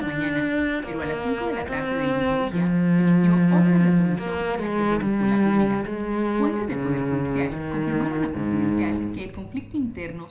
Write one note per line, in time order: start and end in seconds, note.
0.00 0.83 D4
0.83 1.66 A#3
1.67 2.51 C4
2.52 4.17 F3
4.17 4.58 A#3
4.58 5.00 G#3
5.01 5.84 G3
5.85 6.68 G#3
6.68 7.51 C#3
7.51 8.33 D#3
8.33 9.16 G#2